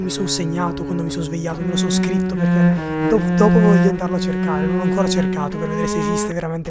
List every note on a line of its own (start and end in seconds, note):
0.03 1.59 C#3
1.59 2.36 F#3
2.36 2.76 F3
2.76 3.15 D#3
3.16 3.93 F3
3.93 5.51 F#3
5.52 6.31 G#3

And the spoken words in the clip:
mi sono segnato quando mi sono svegliato, me lo sono scritto perché do- dopo voglio andarlo a cercare, non l'ho ancora cercato per vedere se esiste veramente